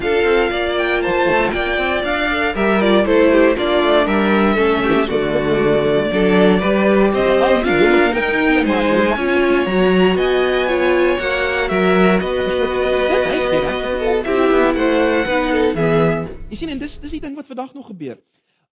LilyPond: <<
  \new Staff \with { instrumentName = "violin" } { \time 4/4 \tempo 4 = 118 f''4. g''8 a''4 g''4 | f''4 e''8 d''8 c''4 d''4 | e''2 d''2~ | d''2 dis''4 f''4 |
g''4 gis''2 ais''4 | gis''2 fis''4 e''4 | dis''1 | e''4 fis''2 e''4 | }
  \new Staff \with { instrumentName = "violin" } { \time 4/4 a'4 d''4 c''4 d''4~ | d''4 ais'4 a'8 g'8 f'4 | ais'4 a'8 g'8 fis'2 | a'4 b'4 c''4 ais'4~ |
ais'4 c''4 cis''2 | dis''4 cis''2 ais'4 | b'2.~ b'8 a'8 | g'4 c''4 b'8 a'8 gis'4 | }
  \new Staff \with { instrumentName = "viola" } { \time 4/4 f'1~ | f'8 a'8 g'8 f'8 e'4 d'4~ | d'4 cis'4 a2 | d'4 g'2 f'4 |
dis'2 f'4 fis'4~ | fis'4 f'4 fis'2~ | fis'1 | e'2 dis'4 b4 | }
  \new Staff \with { instrumentName = "cello" } { \time 4/4 d'8 c'8 ais4. a8 ais8 c'8 | d'4 g4 a4 ais8 a8 | g4 a4 d2 | fis4 g4 c'4 d'4 |
dis'4 gis4 cis'4 fis4 | b2 ais4 fis4 | b1 | c'8 b8 a4 b4 e4 | }
>>